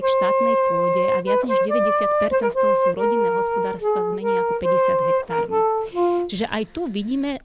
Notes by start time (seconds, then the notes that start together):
0.00 C5
1.23 B4
1.47 C5
1.67 D5
2.30 C5
2.41 A#4
2.54 C5
2.95 A#4
3.78 G#4
4.20 A#4
4.61 C5
5.28 A#4
5.47 A4
5.90 F4